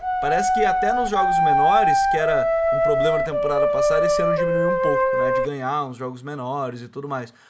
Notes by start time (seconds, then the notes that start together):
0.00 F#5
1.11 G5
2.18 E5
3.30 D5
4.37 C5